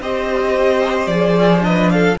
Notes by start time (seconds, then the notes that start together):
0.00 C4 G4 C5 D#5
1.06 F3 G#4 D5
1.61 D4 B4 D#5
1.90 A4 F5